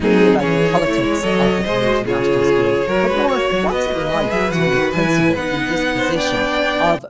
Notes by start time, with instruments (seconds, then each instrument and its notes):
0.00 cello F#3, viola C4, violin D#4 G#4
0.38 cello E3, viola C#4, violin G#4 C#5
0.63 viola D#4
0.83 cello A3, viola E4, violin C#5
1.02 cello G#3
1.21 cello F#3, viola A4, violin D#5
1.63 cello G#3, viola G#4, violin C5
1.82 viola F#4
2.04 cello C#3, viola F4, violin G#4 C#5
2.85 cello F#3, viola F#4, violin A#4
3.08 cello G#3, violin B4
3.27 cello A#3, violin C#5
3.51 cello F#3
3.69 cello B3, violin B4 D#5
3.91 cello A#3
4.11 cello G#3, viola G#4
4.31 cello F#3, violin E5
4.50 cello E3, viola F#4, violin F#5
4.73 cello D#3
4.92 cello E3, viola E4, violin G#5
5.35 cello B3, viola D#4, violin F#5
5.96 violin C5
6.14 viola D4, violin D5 G5